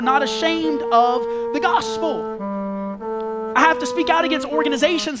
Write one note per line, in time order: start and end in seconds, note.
0.00 0.60 A3
0.61 1.78 A#3
1.78 2.38 A3
2.38 2.98 G3
2.99 3.56 A3
3.56 4.16 B3
4.17 4.47 C4
4.51 4.78 A#3
4.78 5.08 G#3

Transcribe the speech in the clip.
not ashamed of the gospel. I have to speak out against organizations